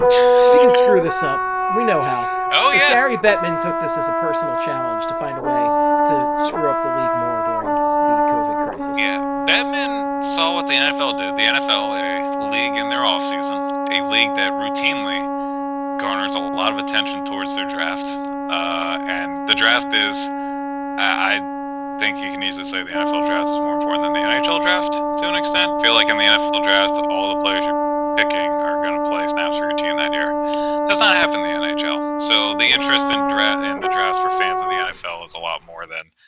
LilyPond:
\new Staff \with { instrumentName = "trombone" } { \time 4/4 \tempo 4 = 55 b4 fis'2 e'4~ | e'4 d'4 e'4 d'4 | cis'1~ | cis'1~ |
cis'1~ | cis'4 d'2.~ | d'1~ | d'2 cis'4 fis'4 | }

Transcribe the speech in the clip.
we can screw this up. We know how. oh yeah. Gary Bettman took this as a personal challenge to find a way to screw up the league more during the COVID crisis. Yeah, Bettman saw what the NFL did. The NFL, a league in their offseason, a league that routinely garners a lot of attention towards their draft. Uh, and the draft is, I, I think you can easily say the NFL draft is more important than the NHL draft to an extent. feel like in the NFL draft, all the players you're picking are going to play snaps for your team that year. That's not happened in the NHL. So the interest in draft in the draft for fans of the NFL is a lot more than